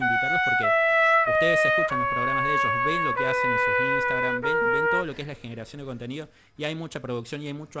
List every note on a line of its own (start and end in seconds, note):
0.00 0.63 F#5
0.63 1.25 E5
1.25 1.88 D#5
1.89 3.16 C#5
3.16 4.42 B4
4.42 5.06 A#4